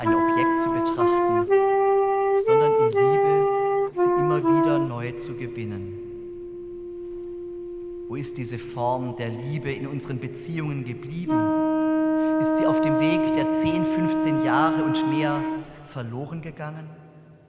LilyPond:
\new Staff \with { instrumentName = "saxophone" } { \time 4/4 \tempo 4 = 123 e'2 f'4 g'4~ | g'4 a'4 g'2 | f'4 e'4 f'2~ | f'1~ |
f'1~ | f'2. dis'4~ | dis'1~ | dis'1 | }